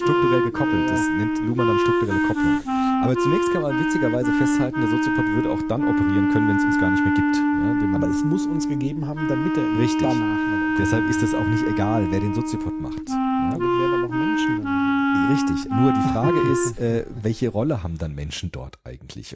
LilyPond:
\new Staff \with { instrumentName = "clarinet" } { \time 4/4 \tempo 4 = 115 f'4 dis'2 f'4 | dis'8 d'8 c'4 f'4 dis'4 | d'4 dis'2 d'4~ | d'1~ |
d'4. dis'2~ dis'8~ | dis'1~ | dis'4 c'4 f'4 dis'4 | cis'2 c'4 f'4 | }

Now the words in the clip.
strukturell gekoppelt, das nennt Luhmann dann strukturelle Kopplung. Aber zunächst kann man witzigerweise festhalten, der Soziopod würde auch dann operieren können, wenn es uns gar nicht mehr gibt. Ja, indem man Aber es muss uns gegeben haben, damit er Richtig. danach noch operiert. Deshalb ist es auch nicht egal, wer den Soziopod macht. Ja? Damit werden aber auch Menschen dann nicht egal. Richtig. Nur die Frage ist, äh, welche Rolle haben dann Menschen dort eigentlich?